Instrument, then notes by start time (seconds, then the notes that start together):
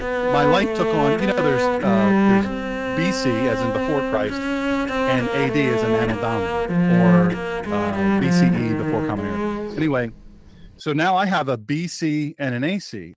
cello
0.00 B3
0.59 A3
1.19 B3
1.82 G3
2.43 C4
4.29 C#4
4.88 C4
5.19 A#3
5.48 A3
6.11 A#3
6.69 F3
7.33 A#3
7.64 G#3
7.93 G3
8.23 F3
8.57 D#3
9.15 G#3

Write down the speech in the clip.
my life took on. You know, there's uh, there's BC as in before Christ, and AD as an Anno Domini or uh, BCE before Common Era. Anyway, So now I have a BC and an AC.